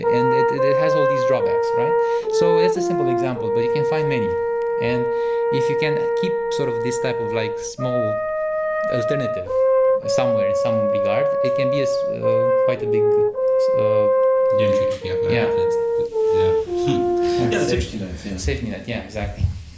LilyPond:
\new Staff \with { instrumentName = "horn" } { \time 4/4 \tempo 4 = 108 ais'4 c''4. ais'4. | a'4 f'4 ais'2~ | ais'1~ | ais'2 dis''2~ |
dis''4 c''4 cis''2~ | cis''2 c''4 gis'4 | c''2. ais'4~ | ais'4 a'4 f'2 | }